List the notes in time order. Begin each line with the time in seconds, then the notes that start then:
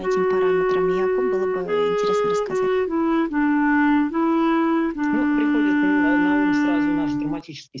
0.00 F#4
1.64 G#4
2.47 F#4
2.87 E4
3.29 D4
4.10 E4
4.94 D4